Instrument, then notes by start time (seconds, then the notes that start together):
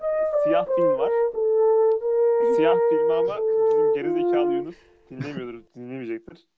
horn
0.00 D#5
0.33 D5
0.67 C5
0.98 A#4
1.34 A4
2.00 A#4
3.35 A4
4.00 F4